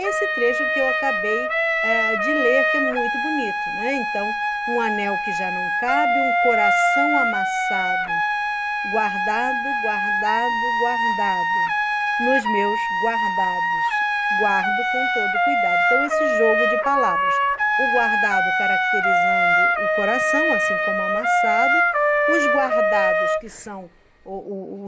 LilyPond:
\new Staff \with { instrumentName = "trumpet" } { \time 4/4 \tempo 4 = 82 dis''2 e''4 dis''4 | gis''1 | f''2 fis''4 gis''4~ | gis''2 ais''2 |
gis''4 ais''2 gis''4 | fis''4 f''4 dis''4 cis''4 | gis''4 fis''4 f''4 dis''4~ | dis''4 f''4 d''4 dis''4 | }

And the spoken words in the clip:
esse trecho que eu acabei uh, de ler, que é muito bonito, né? Então, um anel que já não cabe, um coração amassado, guardado, guardado, guardado, nos meus guardados. Guardo com todo cuidado. Então, esse jogo de palavras. O guardado caracterizando o coração, assim como amassado, os guardados, que são o, o,